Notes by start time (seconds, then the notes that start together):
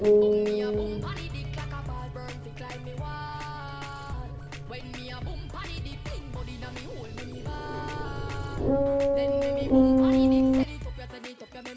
0.00 G#3
0.97 C#3
8.66 C#4
9.70 C4